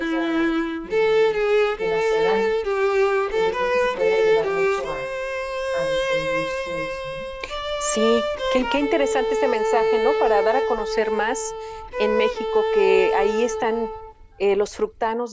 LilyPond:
\new Staff \with { instrumentName = "violin" } { \time 4/4 \tempo 4 = 136 e'2 a'4 gis'4 | a'2 g'4. a'8 | b'4 a'4 g'4 c''4~ | c''1~ |
c''4 d''2 c''8 ais'8 | a'1~ | a'2. b'4 | a'1 | }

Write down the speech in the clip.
o sea, y, nacional, que yo creo que se puede ayudar mucho a, difundir su uso. ¿no? Sí, Qué, interesante este mensaje, ¿no? Para dar a conocer más en México que ahí están eh, los fructanos